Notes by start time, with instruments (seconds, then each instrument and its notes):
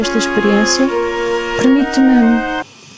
0.00 bassoon C#4, clarinet F4, oboe G#4, flute C#5
0.42 bassoon C4
0.87 bassoon A#3, oboe A#4
1.75 bassoon D#4, clarinet D#4, flute F#5
2.20 oboe C5